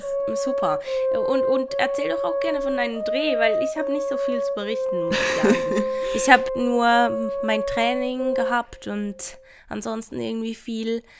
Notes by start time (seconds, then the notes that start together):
0.00 C#5
0.84 C5
1.67 C#5
2.93 D#5
3.75 C#5
4.59 C5
6.88 C#5
8.16 C5